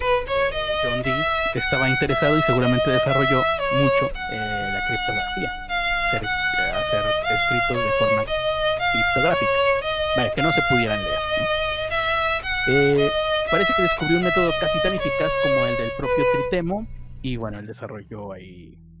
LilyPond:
\new Staff \with { instrumentName = "violin" } { \time 4/4 \tempo 4 = 116 b'8 cis''8 dis''4 e''4 fis''4 | e''4 dis''4 e''4 cis''4 | fis''2. f''4 | fis''4 dis''4 f''4 cis''4 |
dis''4 f''4 cis''4 dis''4 | f''4 dis''2 e''4 | fis''4 dis''4 e''4 fis''8 e''8 | dis''4 cis''2 b'4 | }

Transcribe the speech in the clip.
eh, John Dee estaba interesado y seguramente desarrolló mucho eh, la criptografía, hacer escritos de forma criptográfica. Vaya, que no se pudieran leer. Eh, parece que descubrió un método casi tan eficaz como el del propio Tritemo y bueno, él desarrolló ahí